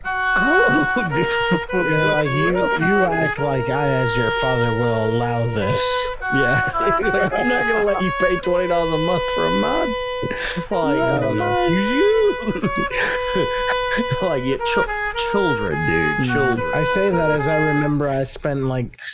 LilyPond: \new Staff \with { instrumentName = "oboe" } { \time 4/4 \tempo 4 = 107 fis'2 ais'4 b'4 | cis''8 ais'8 fis'8 gis'8 ais'2~ | ais'2 b'4 fis'4 | e'8 fis'8 gis'4 cis''4 b'4~ |
b'2. ais'4 | b'2~ b'8 cis''8 b'4~ | b'2 ais'8 gis'8 ais'4 | gis'4 fis'8 b'4 ais'8 gis'4 | }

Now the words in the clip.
Oh, You're like you. You act like I, as your father, will allow this. yeah. He's like, I'm not going to let you pay $20 a month for a mod. It's like, No, uh, man. excuse you? like, yeah, ch- children, dude, Mhm. children. I say that as I remember I spent like